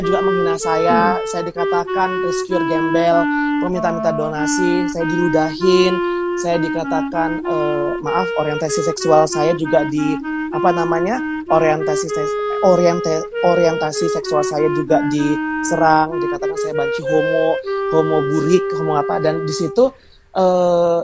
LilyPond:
\new Staff \with { instrumentName = "clarinet" } { \time 4/4 \tempo 4 = 97 g'4 a'4. g'8 fis'4 | e'4 d'4 a4 d'4 | dis'4 f'4. dis'8 cis'8 dis'8 | f'4 ais'4 gis'8 fis'8 f'8 dis'8 |
cis'8 dis'8 f'4 dis'8 f'8 g'8 gis'8~ | gis'4. ais'4 gis'8 fis'8 f'8 | d'8 dis'4. f'8 g'16 gis'16 ais'8 c''8~ | c''8 g'2.~ g'8 | }